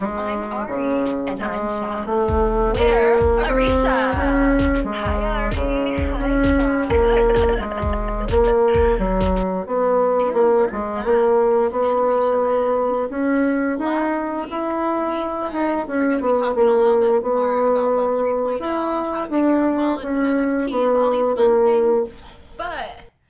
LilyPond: \new Staff \with { instrumentName = "bassoon" } { \time 4/4 \tempo 4 = 87 gis4 cis4 gis4 a4 | ais4 c'4 cis'4 gis4 | cis4 cis'4 ais4 gis4 | ais4 fis4 b4 ais8 gis8 |
ais4 b2 cis'4 | dis'4 e'4. dis'8 cis'8 b8 | ais4 b2 e'4 | d'4 cis'4 b4 ais4 | }